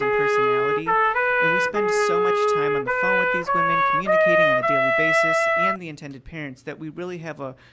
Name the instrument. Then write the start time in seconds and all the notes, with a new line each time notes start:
trumpet
0.00 G#4
0.86 A4
1.14 B4
1.74 G#4
2.86 B4
3.46 C#5
4.06 D#5
4.62 E5